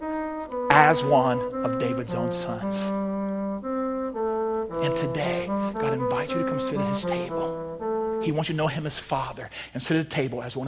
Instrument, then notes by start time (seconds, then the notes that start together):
bassoon
0.00 D#4
0.49 B3
1.50 C4
2.08 F3
2.60 G3
3.61 C4
4.13 A3
4.69 E3
5.21 F3
5.46 G3
5.73 A3
5.96 B3
6.28 C4
6.74 G3
7.01 F3
7.27 E3
7.78 A3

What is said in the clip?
as one of David's own sons. And today, God invites you to come sit at his table. He wants you to know him as father and sit at the table as one